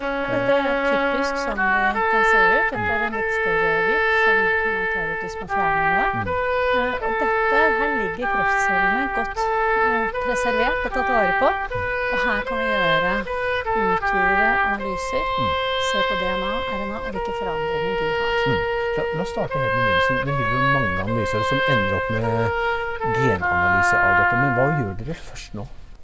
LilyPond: \new Staff \with { instrumentName = "oboe" } { \time 4/4 \tempo 4 = 77 cis'2 fis'8 a'4 gis'8 | a'2. g'4 | b'4 a'4. g'4. | a'4 b'4 g'4 b'4 |
c''4 b'8 a'8 g'4 c''4~ | c''2 ais'2~ | ais'4 c''4 cis''4 c''4~ | c''8 ais'4 a'8 f'2 | }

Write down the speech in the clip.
Ja, dette er typisk sånn de kan se ut. Dette mm. er en litt større bit som man tar ut hvis man fjerner noe. Mm. Uh, og dette, her ligger kreftcellene godt uh, preservert og tatt vare på. Mm. Og her kan vi gjøre utvidede analyser. Mm. Se på DNA, RNA og hvilke forandringer de har. Mm. La, la, oss starte helt med begynnelsen. Dere gjør jo mange analyser som ender opp med genanalyse av dette. Men hva gjør dere først nå?